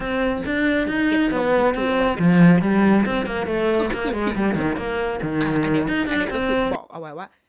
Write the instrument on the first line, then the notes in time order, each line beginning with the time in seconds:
cello
0.00 C4
0.45 D4
0.87 D#4
1.31 B3
1.74 C4
2.18 F3
2.61 G3
3.05 C4
3.25 A#3
3.46 A3
3.92 A#3
4.13 G#3
4.35 G3
4.54 D#3
4.76 A#3
5.22 D#3
5.87 D#4
6.06 D4
6.30 C4